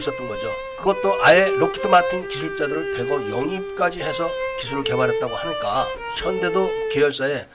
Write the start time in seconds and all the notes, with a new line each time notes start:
0.00 C5
0.89 B4
1.33 G4
1.76 C5
2.20 G4
3.97 C5
4.64 A#4
4.83 A4
5.26 D5
5.75 C5
5.97 A#4
6.20 A4